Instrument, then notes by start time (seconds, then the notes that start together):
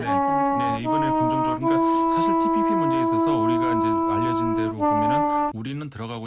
saxophone
0.00 C#4
0.80 D#4
1.58 E4
4.74 D4